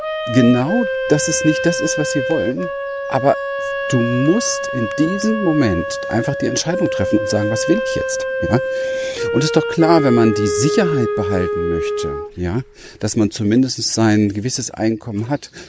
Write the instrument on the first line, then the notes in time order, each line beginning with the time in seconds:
clarinet
0.00 D#5
0.64 C5
2.56 C#5
6.64 C5
9.16 A#4
9.77 G#4